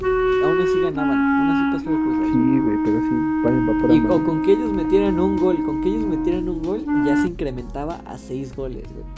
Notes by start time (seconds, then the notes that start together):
0.00 F#4
0.92 C#4
1.81 D#4
6.83 D4